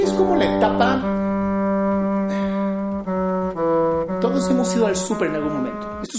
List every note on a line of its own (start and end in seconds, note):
0.02 1.00 G2
1.00 3.04 G3
3.05 3.54 F#3
3.54 4.04 E3
4.07 5.08 F#3
5.09 6.06 G#3